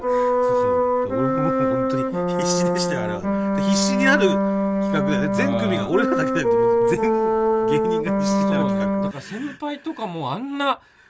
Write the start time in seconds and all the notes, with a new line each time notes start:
0.00 B3
1.08 C4
2.11 F3
3.22 G3
5.89 C4
6.42 A#3
6.95 A3
8.04 G3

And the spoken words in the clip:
そう。俺ももう本当に必死でしたよ、あれは。で必死になる企画だよね。全組が、俺らだけじゃなくて、もう全芸人が必死になる。企画。だから先輩とかもあんな